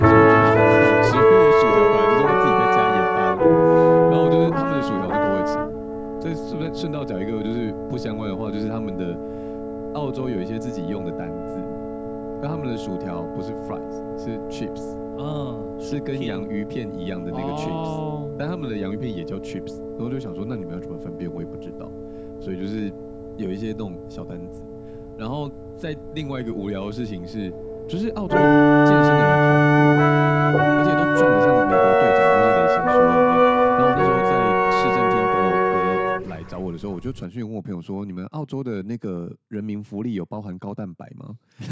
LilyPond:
<<
  \new Staff \with { instrumentName = "trumpet" } { \time 4/4 \tempo 4 = 53 a'8 b'8 cis''4 d''4 e''4~ | e''1~ | e''1~ | e''1~ |
e''1~ | e''1~ | e''4 fis''2. | e''4 d''4 cis''2 | }
  \new Staff \with { instrumentName = "horn" } { \time 4/4 e'4 a'2 gis'4 | a'1~ | a'1~ | a'1~ |
a'1~ | a'1~ | a'2.~ a'8 b'8 | cis''4 b'4 ais'2 | }
  \new Staff \with { instrumentName = "trombone" } { \time 4/4 cis'8 d'8 e'4 fis'4 b4 | cis'8 d'8 cis'2.~ | cis'1~ | cis'1~ |
cis'1~ | cis'1~ | cis'4 d'4. e'8 fis'4~ | fis'1 | }
  \new Staff \with { instrumentName = "tuba" } { \time 4/4 a,4 a8 gis8 fis4 e4 | a1~ | a1~ | a1~ |
a1~ | a1~ | a4 d2 d'4 | ais4 b4 fis2 | }
>>